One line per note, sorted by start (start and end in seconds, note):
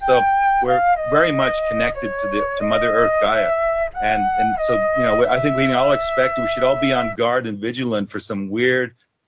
0.00 0.65 G5
0.67 0.95 F5
0.95 1.93 D#5
1.94 2.59 C#5
2.59 3.23 D#5
3.23 3.89 E5
3.93 4.57 F#5
4.57 5.22 D#5
5.23 7.16 E5